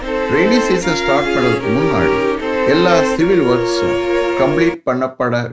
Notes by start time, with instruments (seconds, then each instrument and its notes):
0.00 cello C4, viola D#4, violin A4 C5
0.81 cello C#4, viola F4, violin A#4 F5
1.24 violin G#4
1.59 viola D#4, violin G4 A#4
2.39 cello C4, violin A4 C5
3.18 cello A#3, viola F4, violin A#4 C#5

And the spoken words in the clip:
rainy season start பண்ணதுக்கு முன்னாடி எல்லா civil ஒர்க்ஸும் complete பண்ணப்பட